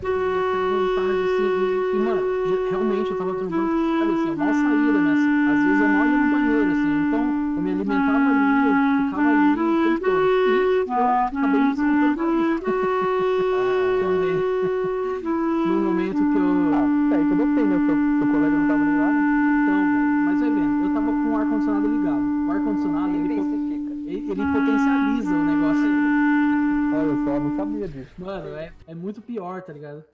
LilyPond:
\new Staff \with { instrumentName = "clarinet" } { \time 4/4 \tempo 4 = 69 fis'1 | e'4 d'2.~ | d'4 cis'4. d'8 e'8 fis'8~ | fis'8 b8 cis'8 d'8 e'8 fis'4.~ |
fis'4. e'4 d'4.~ | d'1~ | d'1 | cis'4 d'2. | }